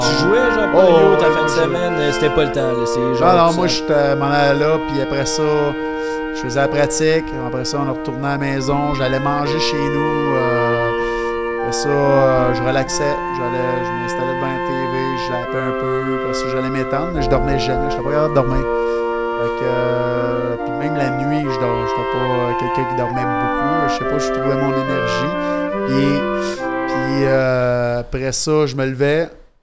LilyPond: <<
  \new Staff \with { instrumentName = "flute" } { \time 4/4 \tempo 4 = 70 ais'4 d''4 f''4 d''4 | g''1~ | g''2~ g''8 gis''8 ais''4~ | ais''4. g''4. a''4~ |
a''2 e''2 | f''4 d''2. | f''4 ais''4 a''4 g''8 f''8 | e''4 d''2 c''4 | }
  \new Staff \with { instrumentName = "oboe" } { \time 4/4 f'4 ais'4 c''4 ais'4~ | ais'1~ | ais'2 c''4 d''4~ | d''2 c''2~ |
c''1~ | c''4 ais'2.~ | ais'4 c''2 d''4~ | d''8 c''4. b'4 g'4 | }
  \new Staff \with { instrumentName = "clarinet" } { \time 4/4 d'4 f'2. | dis'1~ | dis'2. f'4~ | f'2 e'4 f'4~ |
f'2 g'2 | f'1~ | f'4 g'4 f'4 d'4 | g'4 a'8 d'8 g'8 f'8 e'4 | }
  \new Staff \with { instrumentName = "bassoon" } { \time 4/4 ais,4 ais4 a4 ais4 | dis1~ | dis4 dis'4 c'4 ais4~ | ais2 c'4 f4~ |
f2 c'2 | a4 ais2~ ais8 c'8 | d'4 e'4 f'4 b4 | c'4 f4 g4 c4 | }
>>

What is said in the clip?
tu jouais, genre, Oh, pas yo, ta ouais, fin de je- semaine, c'était pas le temps. là, genre. non, moi, je m'en allais là, puis après ça, je faisais la pratique. Après ça, on retournait à la maison. J'allais manger chez nous. euh, après ça, euh, je relaxais. J'allais, je m'installais devant la TV, je zappais un peu. Après ça, j'allais m'étendre, mais je dormais jamais. Je n'étais pas capable de dormir. Fait que, euh, puis même la nuit, je dors, j'étais pas quelqu'un qui dormait beaucoup. Je sais pas, je trouvais mon énergie. Puis, puis après ça, je me levais,